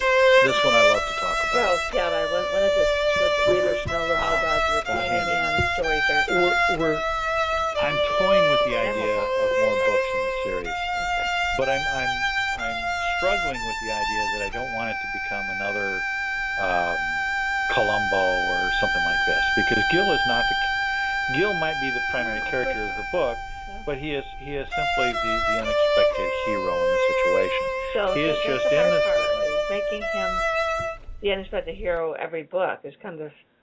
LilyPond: \new Staff \with { instrumentName = "violin" } { \time 4/4 \tempo 4 = 62 c''8 d''8 e''4 d''2 | e''4 f''4 g''8 f''8 e''4 | d''4 c''2 f''4 | g''4 f''4 a''4 g''4~ |
g''1~ | g''1~ | g''4. f''8 e''8 d''8 c''4~ | c''4 d''2 e''4 | }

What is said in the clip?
This one I love to talk about. Well, yeah, I want- wanted to so the readers to know a little more Ah, about your about handyman stories are we're, we're I'm toying with the Then we'll idea of more books in the series, Okay. but I'm I'm I'm struggling with the idea that I don't want it to become another um, Columbo or something like this because Gil is not the Gil might be the primary No, character of the book, Yeah. but he is he is simply the the unexpected hero in the situation. So he is just the in the- part right. is making him the unexpected hero every book is kind of